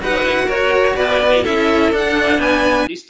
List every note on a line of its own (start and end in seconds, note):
0.00 0.22 D#4
0.00 1.44 F#4
0.00 0.45 B4
0.00 0.49 F#5
0.22 0.47 E4
0.45 0.96 F#4
0.45 0.93 A#4
0.45 0.96 C#5
0.96 1.44 B3
0.96 1.42 B4
0.96 1.44 D5
1.42 1.92 C#4
1.42 1.92 E4
1.42 2.39 A4
1.42 1.94 E5
1.92 2.37 D4
1.92 2.87 D4
1.92 2.41 F#5
2.37 2.86 B3
2.37 2.87 B4
2.37 2.87 G#5